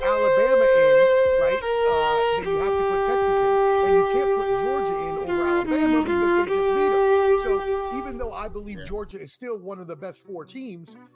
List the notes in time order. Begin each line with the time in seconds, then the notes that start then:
0.00 C5
1.61 A#4
2.44 G4
5.26 F4
5.65 D#4
6.06 F4
6.47 G4